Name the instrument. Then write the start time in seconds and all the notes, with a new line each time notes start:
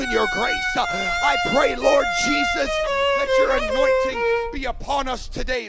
violin
0.00 F#5
0.82 F5
1.81 D#5
1.99 F5
2.65 D#5
2.86 C#5
3.26 C5
3.50 C#5
3.59 D#5
3.69 C5
4.12 A#4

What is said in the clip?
and your grace. I pray, Lord Jesus, let your anointing be upon us today,